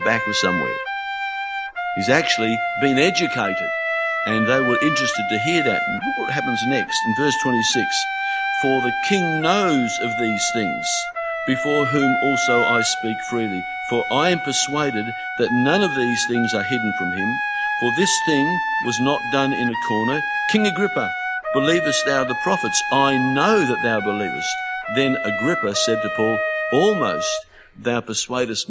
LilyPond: \new Staff \with { instrumentName = "trumpet" } { \time 4/4 \tempo 4 = 70 c''4 g''4 f''2 | e''4 d''4 f''4 g''4 | a''4 g''2 f''4~ | f''4 e''4 f''4 fis''4~ |
fis''2 gis''4 fis''4 | gis''4 a''4 gis''4 ais''8 gis''8 | fis''4 dis''4 gis''2 | fis''4 e''4 dis''2 | }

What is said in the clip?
back of somewhere. He's actually been educated, and they were interested to hear that. And look what happens next in verse 26. For the king knows of these things, before whom also I speak freely. For I am persuaded that none of these things are hidden from him. For this thing was not done in a corner. King Agrippa, believest thou the prophets? I know that thou believest. Then Agrippa said to Paul, Almost thou persuadest